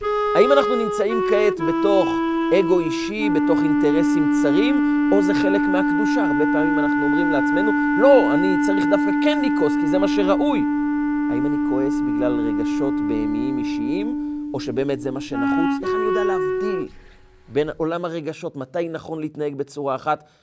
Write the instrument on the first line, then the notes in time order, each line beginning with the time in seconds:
clarinet
0.01 G#4
1.06 F#4
1.56 E4
3.16 D4
15.29 C#4
15.80 F#4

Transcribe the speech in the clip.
האם אנחנו נמצאים כעת בתוך אגו אישי, בתוך אינטרסים צרים, או זה חלק מהקדושה. הרבה פעמים אנחנו אומרים לעצמנו, לא, אני צריך דווקא כן לכעוס, כי זה מה שראוי. האם אני כועס בגלל רגשות בהמיים אישיים, או שבאמת זה מה שנחוץ? איך אני יודע להבדיל בין עולם הרגשות, מתי נכון להתנהג בצורה אחת,